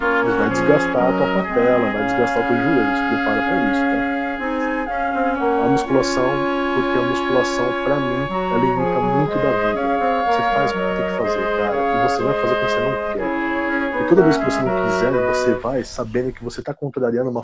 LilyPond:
<<
  \new Staff \with { instrumentName = "flute" } { \time 4/4 \tempo 4 = 123 cis''2 dis''2 | f''1~ | f''4 gis''4 f''4 fis''4 | gis''1~ |
gis''4 ais''4 gis''4 dis''4 | f''2 dis''2 | f''4 dis''2 cis''4~ | cis''4 e''2 dis''4 | }
  \new Staff \with { instrumentName = "oboe" } { \time 4/4 f'8 fis'8 gis'4 ais'4 gis'4~ | gis'1~ | gis'2. cis''4~ | cis''1~ |
cis''2. c''4 | cis''2. c''4 | cis''4 c''2 gis'4~ | gis'4 fis'8 gis'8 ais'4 b'4 | }
  \new Staff \with { instrumentName = "clarinet" } { \time 4/4 cis'2. c'4 | cis'1~ | cis'4 dis'4 cis'2 | f'1~ |
f'4 fis'4 gis'2~ | gis'4 ais'2 gis'4~ | gis'2. e'4~ | e'8 dis'8 cis'4 fis'2 | }
  \new Staff \with { instrumentName = "bassoon" } { \time 4/4 ais4 f4 fis4 gis4 | cis2. cis'4~ | cis'4 c'4 cis'8 c'8 ais4 | cis'1~ |
cis'4 fis4 f8 fis8 gis4 | cis'8 c'8 ais8 gis8 fis4 gis4 | cis4 gis2 cis4 | cis'8 b8 ais8 gis8 fis4 b4 | }
>>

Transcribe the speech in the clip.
mas vai desgastar a tua patela, vai desgastar os teus joelhos. Prepara para isso, tá? A musculação, porque a musculação, para mim, ela imita muito da vida. Você faz o que tem que fazer, cara, e você vai fazer quando você não quer. E toda vez que você não quiser, você vai sabendo que você está contrariando uma